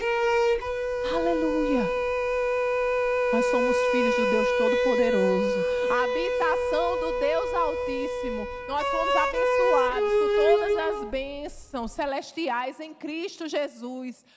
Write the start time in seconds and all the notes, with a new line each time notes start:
0.00 A#4
0.61 B4
8.78 C#5
9.33 B4
9.93 G#4